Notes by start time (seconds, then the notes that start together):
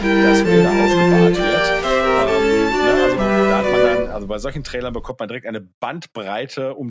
0.00 G3 E4 A#4 G5
0.43 F3 F4 A4 A5
0.69 G3 A#4
0.88 F3 C5
1.12 A4
1.33 D5 G5
1.40 A#3
1.58 G4
1.82 C4 C5 E5
2.03 A#4
2.26 C#4 A4 A5
2.50 E4
2.69 D4 F#4 D5
2.95 C5
3.16 G3 G4 B4 E5
3.61 B3 F#4 D5